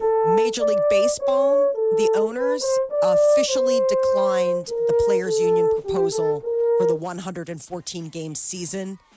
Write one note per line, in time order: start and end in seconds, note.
0.00 0.56 A4
0.59 1.17 D5
1.19 1.74 C#5
1.74 2.32 A4
2.36 2.60 B4
2.60 2.89 C5
2.90 3.48 D5
3.48 4.64 C5
4.67 5.23 A#4
5.23 5.82 A4
5.84 6.11 G4
6.11 6.40 A4
6.43 6.99 A#4